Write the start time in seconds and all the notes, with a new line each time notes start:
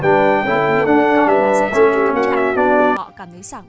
0.00 G3 D4 B4 G5
0.43 C#4 E4 A4
0.86 D4 F#5
1.25 G3 B4 E5
1.70 A3 C#4 A4
1.93 G4
2.13 A#3 F#4 F#5
2.35 E5
2.55 B3 D4 D5